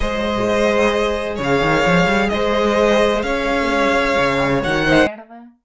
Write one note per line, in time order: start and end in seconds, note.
0.00 1.39 G#3
0.00 4.61 G#4
0.00 1.35 C5
0.00 1.37 D#5
1.35 1.61 C#3
1.35 2.28 C#5
1.43 2.29 F5
1.61 1.84 D#3
1.86 2.06 F3
2.06 2.29 G3
2.29 3.23 G#3
2.29 3.24 C5
2.29 3.21 D#5
3.22 4.15 C#4
3.22 4.85 C#5
3.22 4.60 F5
4.18 4.64 C#3
4.63 5.07 D#3
4.63 4.84 F#4
4.63 5.07 F#5
4.84 5.07 D#4
4.84 5.07 C5